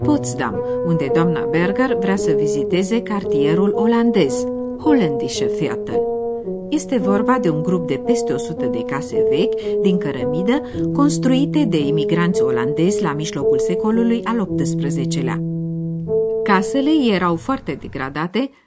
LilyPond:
\new Staff \with { instrumentName = "tuba" } { \time 4/4 \tempo 4 = 112 b,4 b4 ais4 b8 ais8 | gis4 fis4 gis4 ais4 | b4 ais4 gis4 ais4 | fis4 b2 ais4 |
b4 a4 gis4 b4 | e2 gis4 a4 | gis4 a4 fis4 e4~ | e2 a2 | }